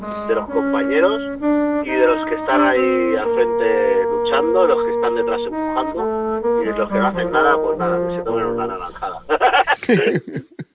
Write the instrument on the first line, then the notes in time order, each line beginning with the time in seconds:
bassoon
0.00 G#3
0.46 C#4
1.40 D4
1.86 D#4
2.51 D4
2.74 C4
3.23 A#3
5.50 D#4
5.96 A3
6.41 A#3
6.64 G#3
6.89 G3
7.12 F3
7.31 D#3
7.78 F3
8.26 A#2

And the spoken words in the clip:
de los compañeros y de los que están ahí al frente luchando, de los que están detrás empujando y de los que no hacen nada, pues nada, que se tomen una naranjada.